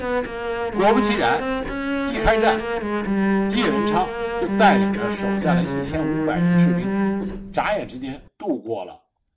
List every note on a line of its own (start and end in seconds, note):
0.00 0.23 B3
0.25 0.72 A#3
0.72 1.17 G#3
1.17 1.39 A#3
1.39 1.62 C4
1.68 2.14 C#4
2.14 2.59 A3
2.59 2.81 A#3
2.81 3.04 G#3
3.06 3.52 G3
3.55 4.01 G#3
4.01 4.47 A#3
4.47 4.94 G3
4.95 5.17 G#3
5.17 5.41 G3
5.44 5.64 F3
5.64 5.87 C#3
5.88 6.34 D#3
6.34 6.81 F3
6.81 7.28 G3